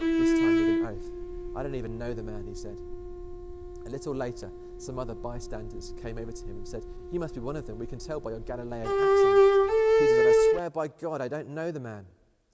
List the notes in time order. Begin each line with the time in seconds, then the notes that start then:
0.00 E4
0.86 F4
8.84 G4
9.68 A4